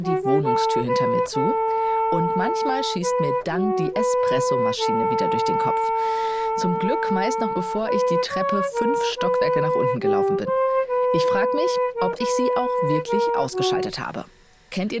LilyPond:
\new Staff \with { instrumentName = "saxophone" } { \time 4/4 \tempo 4 = 138 fis'8 g'8 a'4 b'4 a'4~ | a'2. b'4 | fis'4 b'2 a'4~ | a'1~ |
a'2 b'4 cis''4 | ais'4 b'2 g'4 | c''4 b'2~ b'8 ais'8 | b'2 ais'4 fis'4 | }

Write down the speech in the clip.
die Wohnungstür hinter mir zu. Und manchmal schießt mir dann die Espressomaschine wieder durch den Kopf. Zum Glück meist noch bevor ich die Treppe fünf Stockwerke nach unten gelaufen bin. Ich frage mich, ob ich sie auch wirklich ausgeschaltet habe. Kennt ihr